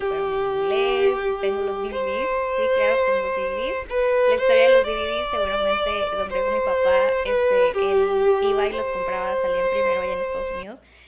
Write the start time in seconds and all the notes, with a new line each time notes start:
0.00 G4
1.91 C5
3.89 B4
4.38 C5
4.84 D5
6.29 C5
7.25 B4
7.73 G4
8.71 C5